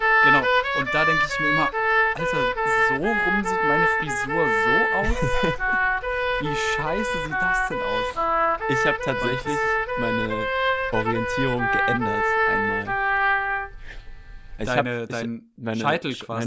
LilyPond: \new Staff \with { instrumentName = "oboe" } { \time 4/4 \tempo 4 = 140 a'4 b'8 cis''8 d''4 cis''4 | a'4 b'4 a'4 gis'4 | a'4. gis'8 a'2 | b'4 fis'4 b'4 a'4 |
b'4 fis'4 b'4 e'4 | a'4 b'4 a'4 b'4 | c''4. b'16 a'16 b'4 g'4 | a'2 g'2 | }